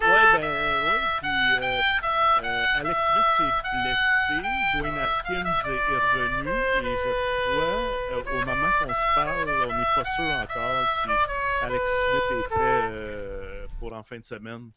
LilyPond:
\new Staff \with { instrumentName = "oboe" } { \time 4/4 \tempo 4 = 149 a'4 e''2 fis''4 | g''4 e''4 fis''4 e''4~ | e''4 fis''2 g''4 | e''4 f''8 e''8 d''2 |
c''4 b'2.~ | b'8 cis''8 d''4 e''4 cis''8 d''8 | e''4 fis''4 e''4. d''8 | cis''4 b'2 a'4 | }